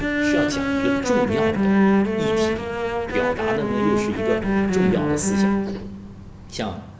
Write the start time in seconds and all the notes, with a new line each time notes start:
0.00 D4
0.51 C#4
1.03 B3
1.28 A3
1.55 G3
2.05 A3
2.56 A#3
3.10 B3
3.37 A3
3.60 G#3
4.16 A3
4.43 G3
4.69 F#3
4.95 D3
5.22 G3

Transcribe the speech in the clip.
是要讲一个重要的议题，表达的呢又是一个重要的思想。像